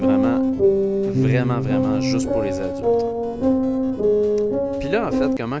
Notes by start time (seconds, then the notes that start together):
0.00 C4
0.58 G3
1.13 C3
1.67 C4
2.25 C#4
2.82 A#3
3.40 C4
3.98 G#3
4.51 C#4
5.10 C4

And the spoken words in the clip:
vraiment, vraiment, vraiment juste pour les adultes. Puis là, en fait, comment